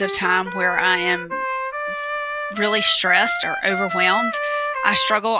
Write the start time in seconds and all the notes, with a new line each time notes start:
0.00 G4
0.23 A4
0.45 B4
1.29 C5
1.71 D5
2.55 E5
3.04 F5
3.41 G5
3.68 F5
3.89 E5
4.32 D5
4.74 C5